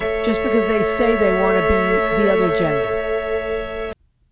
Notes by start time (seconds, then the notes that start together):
0.00 A3 A4 C#5 E5